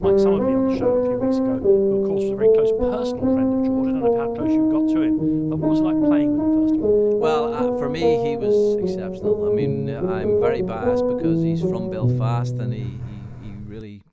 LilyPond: \new Staff \with { instrumentName = "tuba" } { \time 4/4 \tempo 4 = 150 g4 c'4 b4 c'4 | g2 a4 b4 | c'2 ais4 dis'4~ | dis'4 dis4 dis'4 d'4 |
dis'4 gis4 ais4 b4 | ais4 gis4 fis4 gis4 | cis4 fis8 gis8 ais8 fis8 b4 | e4 fis4 b,2 | }